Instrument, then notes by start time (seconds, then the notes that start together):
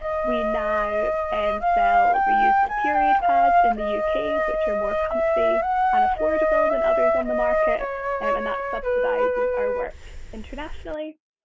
flute
0.00 D#5
1.60 F5
2.13 G5
2.68 G#5
2.93 G5
3.21 F5
3.76 D#5
5.08 E5
5.62 F#5
6.16 D#5
6.69 E5
7.24 D#5
7.78 C#5
8.82 B4